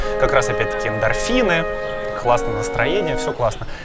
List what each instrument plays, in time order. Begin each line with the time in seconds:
0.00 tuba G#3, trombone G#4, horn C5, trumpet D#5
2.23 tuba A#3, trombone C#4, horn A#4, trumpet F#5
2.78 tuba C4, trombone D#4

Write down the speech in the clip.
как раз опять-таки эндорфины, классное настроение, все классно.